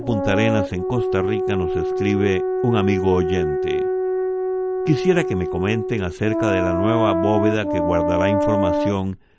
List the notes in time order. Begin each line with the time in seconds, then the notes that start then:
0.00 C#4
0.69 F#4
6.21 E4
7.57 D4